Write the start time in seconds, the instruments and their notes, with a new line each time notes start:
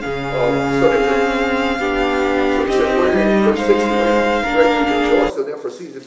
0.00 cello C#3, viola C#4, violin G#4 F5
0.91 cello C4
1.78 cello B3, viola D4, violin G4
2.67 cello C4, viola D#4, violin D#5
3.13 cello G3
3.53 cello G#3, violin C5 F5
4.43 cello A#3, viola D4, violin A#4
4.88 violin G#4